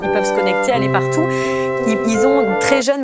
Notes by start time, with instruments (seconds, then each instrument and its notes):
0.00 tuba G3, trombone D4, horn B4, trumpet G5
0.36 trumpet F5
0.69 tuba C3, trombone C4, horn G4, trumpet E5
1.42 tuba C4
1.77 tuba B3
2.12 tuba A3, horn A4, trumpet F5
2.48 trombone D4, horn B4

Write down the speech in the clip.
ils peuvent se connecter, aller partout. Ils, ont très jeunes,